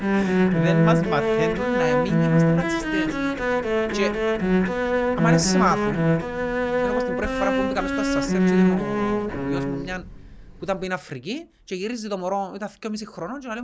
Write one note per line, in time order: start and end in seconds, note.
0.00 0.25 G3
0.25 0.51 F#3
0.52 1.03 E3
1.04 1.56 A3
1.56 2.08 B3
2.09 2.61 E3
2.61 2.83 E4
2.83 3.09 D#4
3.11 3.37 C#4
3.38 3.63 B3
3.63 3.89 A3
3.92 4.14 G#3
4.14 4.40 A3
4.40 4.66 F#3
4.66 5.17 B3
5.17 5.43 E3
5.44 5.68 F#3
5.68 5.94 G#3
5.94 6.20 E3
6.20 7.23 B3
7.23 7.74 C4
7.78 8.28 C#4
8.28 8.77 F#3
8.77 9.29 G#3
9.34 9.86 C#3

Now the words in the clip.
Δεν μας μαθαίνουν να μην είμαστε ρατσιστές. Και άμα δεν σε μάθουν, είναι όπως την πρώτη φορά που μπήκαμε στο ασσασέρ και ήταν ο γιος μου μια που ήταν που είναι Αφρική και γυρίζει το μωρό, ήταν 2,5 χρονών και να λέει